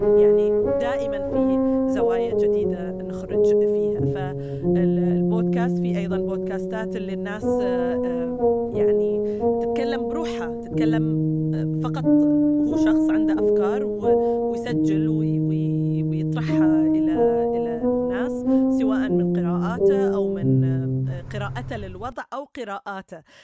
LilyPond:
\new Staff \with { instrumentName = "tuba" } { \time 4/4 \tempo 4 = 91 gis4 cis'4 c'4 ais8 gis8 | fis4 gis4 cis4 f4~ | f4~ f16 fis2 b8.~ | b8. ais8 gis4 ais4.~ ais16~ |
ais16 dis2 d'4 dis'8.~ | dis'16 gis4 ais4 dis4.~ dis16~ | dis4 dis'4 ais4 b4 | c'4 f4 g4 c4 | }